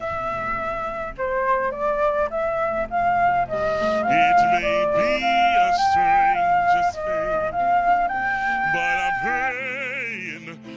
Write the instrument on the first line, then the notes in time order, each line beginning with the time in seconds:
flute
0.00 E5
1.17 C5
1.71 D5
2.29 E5
2.90 F5
3.48 D#5
4.02 F5
4.61 D5
5.20 F5
5.77 G5
6.34 F5
6.93 D#5
7.51 F5
8.08 G5